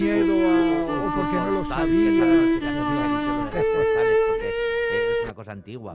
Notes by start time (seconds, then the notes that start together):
0.00 E4
0.87 D4
1.77 E4
2.60 D4
3.52 A4
4.40 A#4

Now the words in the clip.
Por miedo a, o, porque no lo sabía. Que sabemos que te hace mucha ilusión lo de las postales, porque eh, es una cosa antigua.